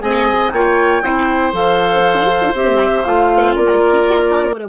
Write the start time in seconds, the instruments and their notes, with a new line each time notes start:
0.00 bassoon C4, clarinet G#4, oboe D#5, flute G#5
0.52 bassoon A#3, clarinet F4, oboe C#5, flute G5
1.02 bassoon C4, clarinet E4, oboe C5
1.52 bassoon F3, clarinet A4, flute F5
2.53 bassoon C4, clarinet G4, flute E5
3.04 bassoon A3, clarinet F4, flute F5
3.55 bassoon A#3, oboe A#4, flute D5